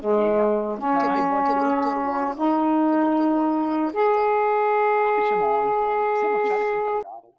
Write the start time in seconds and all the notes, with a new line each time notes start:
0.00 G#3
0.78 C#4
2.36 D#4
3.92 G#4